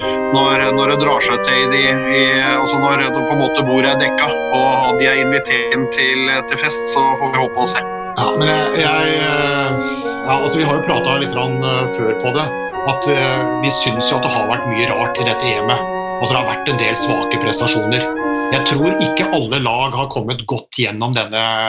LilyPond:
<<
  \new Staff \with { instrumentName = "trumpet" } { \time 4/4 \tempo 4 = 99 c''2 d''4 dis''4 | f''4 g''4 gis''4 g''4 | f''4 cis''2.~ | cis''4. dis''4 f''4.~ |
f''8 fis''4 gis''4 fis''4.~ | fis''8 gis''8 ais''2 gis''4~ | gis''4 ais''2 gis''4~ | gis''4 fis''4 gis''4 g''4 | }
  \new Staff \with { instrumentName = "horn" } { \time 4/4 g'4 c''4 b'4 c''4 | ais'2 c''4 cis''4 | c''4 ais'2.~ | ais'4. gis'2~ gis'8~ |
gis'8 ais'4 b'4 ais'4.~ | ais'8 b'8 cis''4 dis''2 | cis''2.~ cis''8 b'8 | ais'1 | }
  \new Staff \with { instrumentName = "trombone" } { \time 4/4 dis'2 g'2 | f'4 dis'2. | f'1~ | f'8 fis'4 c'4 cis'4.~ |
cis'1~ | cis'4 fis'2. | f'4 fis'2~ fis'8 f'8~ | f'4 dis'4 f'4 dis'4 | }
  \new Staff \with { instrumentName = "tuba" } { \time 4/4 c'4 gis4 g4 c'4 | d'4 dis'4 c'4 ais4 | a4 ais2.~ | ais8 fis4 gis4 cis4 cis'8 |
c'8 ais8 gis8 fis8 f8 fis4.~ | fis4 fis'8 f'8 dis'8 cis'8 b4 | cis'8 b8 ais8 gis8 fis4 cis'4 | d'4 dis'4 d'4 dis'4 | }
>>